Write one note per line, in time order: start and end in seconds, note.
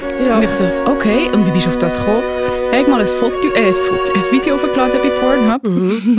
0.00 1.10 A#3
0.00 1.09 C#4
0.00 2.22 F#4
0.00 1.11 C#5
1.09 2.19 B3
1.09 3.32 B3
1.09 3.34 D#5
2.19 5.52 F#4
2.19 3.30 B4
3.30 4.43 A#3
3.30 4.41 C#5
3.30 4.42 C#5
4.42 5.53 B3
4.42 5.53 B4
4.42 5.53 D5